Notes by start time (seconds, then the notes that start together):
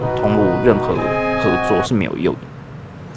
0.00 B2 D#4 F#4 B4
0.94 C4 G#4 D#5 G#5
1.42 F#4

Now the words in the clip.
通路任何合作是没有用。